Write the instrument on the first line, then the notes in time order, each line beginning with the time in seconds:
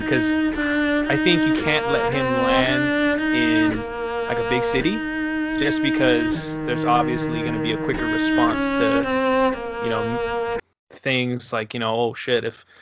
cello
0.00 D#4
0.55 D4
1.04 D#4
1.60 A#3
2.12 C4
2.67 D4
3.18 D#4
3.74 A#3
4.81 D#4
6.34 D#3
7.97 D#4
8.51 C#4
9.03 C4
9.53 A#3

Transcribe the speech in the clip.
Because I think you can't let him land in like a big city just because there's obviously going to be a quicker response to, you know, things like, you know, oh shit, if